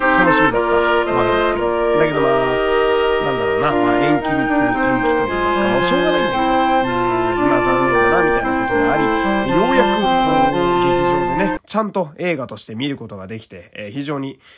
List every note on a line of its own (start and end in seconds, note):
0.00 0.50 C4
0.00 0.51 D#4
0.00 0.26 G4
0.00 0.51 C5
0.26 0.52 A4
0.50 1.02 A#3
0.50 2.10 F4
0.50 1.06 A#4
0.50 1.04 D5
1.04 1.58 A3
1.04 1.55 C5
1.04 1.57 D#5
1.55 2.09 A#3
1.55 4.71 A#4
1.55 2.10 D5
2.09 3.67 D#3
2.09 3.69 G4
2.09 3.68 D#5
3.68 4.20 D4
3.68 4.19 F4
3.68 4.21 F5
4.19 5.25 D#4
4.19 4.46 D#4
4.19 5.26 G5
4.48 4.73 D4
4.73 4.99 C4
4.73 7.36 C5
5.01 5.28 A#3
5.26 5.54 G#3
5.26 6.32 F4
5.26 6.31 G#5
5.54 5.79 G3
5.79 6.31 F3
6.32 6.85 C4
6.32 6.84 E4
6.32 6.83 G5
6.83 8.40 F4
6.83 7.07 F4
6.83 7.89 A5
7.07 7.34 E4
7.36 7.63 D4
7.36 8.41 D5
7.64 7.89 C4
7.89 8.42 A#3
7.89 9.47 G5
8.40 8.68 C4
8.40 8.66 E4
8.40 11.57 C5
8.68 8.92 A#3
8.68 8.93 D4
8.92 9.18 A3
8.92 9.46 E4
9.23 9.47 G3
9.46 9.73 F3
9.46 9.99 F4
9.46 10.00 A5
9.73 10.00 G3
10.00 10.23 F3
10.00 10.51 C4
10.00 10.51 G5
10.23 10.50 E3
10.51 11.57 F3
10.51 11.29 F4
10.51 11.56 A5
11.33 11.57 D#4